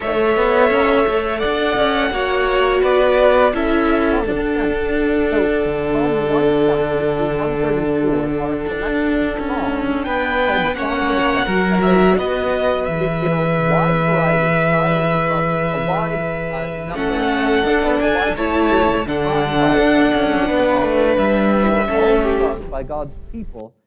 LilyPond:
<<
  \new Staff \with { instrumentName = "violin" } { \time 4/4 \tempo 4 = 85 e''2 fis''2 | d''4 e''4 fis''2~ | fis''1~ | fis''2~ fis''16 g''4 fis''8.~ |
fis''8. e''8 dis''4 e''4.~ e''16~ | e''1 | fis''4. gis''8 a''4 fis''4~ | fis''2 e''2 | }
  \new Staff \with { instrumentName = "violin" } { \time 4/4 cis''2 d''4 cis''4 | b'4 a'2.~ | a'1~ | a'2~ a'16 b'4 cis''8.~ |
cis''16 ais'4 b'2~ b'8.~ | b'1 | a'2 cis''4 a'4~ | a'4 b'2 a'8 g'8 | }
  \new Staff \with { instrumentName = "viola" } { \time 4/4 a'2. fis'4~ | fis'4 e'4 d'2~ | d'1~ | d'2.~ d'16 cis'8.~ |
cis'16 fis'2 gis'4.~ gis'16~ | gis'1 | cis'4 d'4 e'4 d'4~ | d'2. cis'4 | }
  \new Staff \with { instrumentName = "cello" } { \time 4/4 a8 b8 cis'8 a8 d'8 cis'8 ais4 | b4 cis'4 d'2 | d1~ | d16 d'4 cis'4 b4 ais8.~ |
ais16 fis4 b4 e4.~ e16~ | e1 | a4 d'16 b16 d'8 a4 d4 | d'8 cis'8 b8 a8 g4 a4 | }
>>